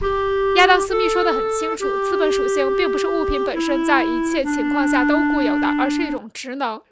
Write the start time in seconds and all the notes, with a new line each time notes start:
0.01 G4
0.89 A4
1.79 G4
3.53 E4
4.42 D4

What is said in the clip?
亚当·斯密说得很清楚：资本属性并不是物品本身在一切情况下都固有的，而是一种职能。